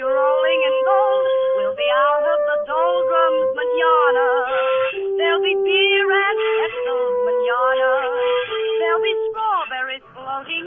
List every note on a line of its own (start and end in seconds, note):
0.00 1.77 C5
1.77 2.66 D5
2.69 3.56 C5
3.56 4.45 B4
4.47 4.92 C5
4.93 6.26 G4
6.26 6.71 A4
6.72 7.57 B4
7.57 8.01 C5
8.01 8.46 B4
8.47 9.37 A4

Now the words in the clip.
rolling in gold. We'll be out of the doldrums manana. There'll be beer and pretzels manana. There'll be strawberries floating